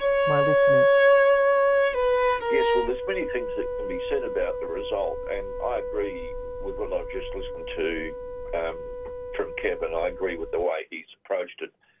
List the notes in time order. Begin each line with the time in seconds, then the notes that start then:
0.00 C#5
1.94 B4
2.40 A#4
2.88 B4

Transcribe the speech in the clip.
my listeners. Yes, well, there's many things that can be said about the result, and I agree with what I've just listened to um, from Kevin. I agree with the way he's approached it,